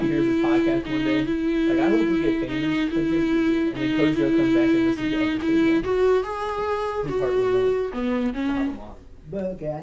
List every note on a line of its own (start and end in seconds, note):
0.00 0.83 E4
0.85 1.25 D#4
1.25 2.48 E4
2.48 2.89 D#4
2.90 3.74 E4
3.76 4.14 D#4
4.14 4.96 E4
4.96 5.38 D#4
5.41 5.83 E4
5.83 6.23 F#4
6.23 7.06 G#4
7.08 7.92 F#4
7.92 8.33 B3
8.33 8.75 C#4